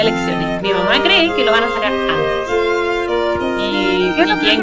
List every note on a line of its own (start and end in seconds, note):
0.00 0.62 F3
0.00 0.61 C4
0.00 0.61 A4
0.00 0.29 F5
0.29 0.59 D#5
0.61 1.24 G3
0.61 1.23 G4
0.61 1.23 A#4
0.61 0.94 D5
0.94 1.23 D#5
1.23 1.55 G#3
1.23 1.86 G#4
1.23 3.09 C5
1.23 1.84 F5
1.55 1.83 A#3
1.83 2.13 C4
1.83 2.47 G4
1.83 2.47 D#5
2.14 2.45 A#3
2.47 3.07 A3
2.47 4.00 F4
2.47 3.07 F5
3.07 3.37 A#3
3.07 4.60 A#4
3.07 3.37 D5
3.40 3.68 C4
3.40 3.71 D#5
3.68 3.99 D4
3.68 3.99 F5
3.99 4.32 D#4
3.99 4.60 D#4
3.99 4.60 G5
4.32 4.60 D4